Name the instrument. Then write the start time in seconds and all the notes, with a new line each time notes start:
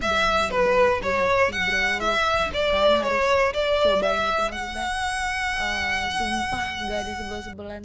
violin
0.01 E5
0.50 B4
1.02 C#5
1.51 F#5
2.00 E5
2.53 D5
3.03 C#5
3.53 D5
4.02 E5
4.51 F#5